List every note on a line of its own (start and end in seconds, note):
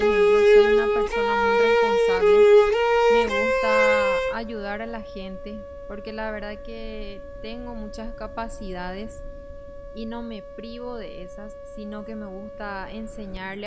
0.00 1.08 G#4
1.11 2.20 A#4
2.20 2.72 G#4
2.72 3.27 A#4
3.29 4.35 C5
4.35 13.35 C#5